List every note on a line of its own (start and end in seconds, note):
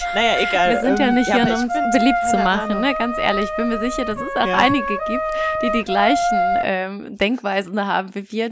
0.00 0.83 F5
0.83 1.66 F#5
1.67 2.50 F5
2.52 4.16 D#5
4.16 4.98 C#5
4.98 5.82 D#5
5.87 6.63 F5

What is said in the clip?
Naja, egal. Wir sind ja ähm, nicht hier, aber um uns find, beliebt zu machen, Ahnung. ne? Ganz ehrlich, ich bin mir sicher, dass es auch Ja. einige gibt, die die gleichen ähm, Denkweisen haben wie wir.